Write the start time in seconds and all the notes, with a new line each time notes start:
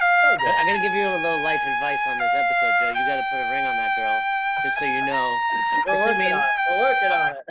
0.00 F5
0.38 A#5
0.74 G#5
2.19 F5
2.94 G5
4.76 G#5
5.11 A#5
5.86 G#5
6.58 G5